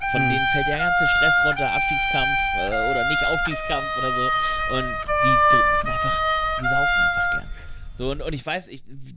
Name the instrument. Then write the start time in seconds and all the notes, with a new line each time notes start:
oboe
0.00 G5
0.78 F5
1.55 G5
2.71 F5
3.50 D#5
5.07 D5
5.84 D#5
6.62 F5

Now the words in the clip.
Von Hm. denen fällt der ganze Stress runter, Abstiegskampf äh, oder nicht Aufstiegskampf oder so. Und die, das sind einfach, die saufen einfach gern. So, und, und ich weiß, ich,